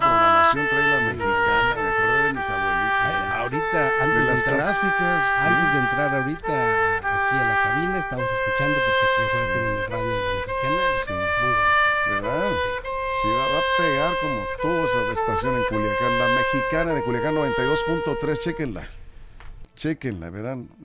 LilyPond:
\new Staff \with { instrumentName = "oboe" } { \time 4/4 \tempo 4 = 103 e'4 a'4 ais'4 a'4 | g'2 a'2 | g'2. a'4 | g'2 c''2~ |
c''4 b'4 c''4 d''4~ | d''4 b'4 c''2~ | c''4 b'4 a'8 b'8 c''4~ | c''4 ais'2. | }